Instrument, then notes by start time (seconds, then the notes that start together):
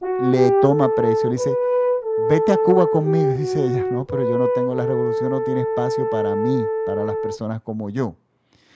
horn
0.01 F#4
0.35 G4
0.67 A4
1.36 B4
2.02 A4
3.03 G4
3.36 F#4
4.08 B4
4.70 A4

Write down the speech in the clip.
le toma precio, le dice, vete a Cuba conmigo, dice ella, no, pero yo no tengo la revolución, no tiene espacio para mí, para las personas como yo.